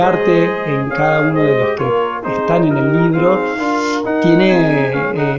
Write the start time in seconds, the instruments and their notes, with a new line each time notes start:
0.00 tuba G#3, trombone G#4, horn C5, trumpet D#5
0.89 tuba C#4, horn C#5, trumpet F5
1.32 tuba G#3, horn C5, trumpet D#5
1.61 trombone G4
1.77 tuba A#3, trombone F4, horn A#4, trumpet C#5
2.23 tuba C4, trombone D#4, horn G#4, trumpet C5
2.45 tuba C#4
2.68 tuba D#4, horn G4, trumpet A#4
3.12 trombone C4, horn G#4, trumpet F5
3.56 tuba D4, trombone F4, horn A#4
4.04 trombone D#4, tuba D#4, trumpet F#5
4.48 tuba C4, horn G#4, trumpet G#5
4.92 trombone C#4, tuba C#4, trumpet F5
5.15 trombone D#4, trumpet F#5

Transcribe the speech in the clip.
arte en cada uno de los que están en el libro tiene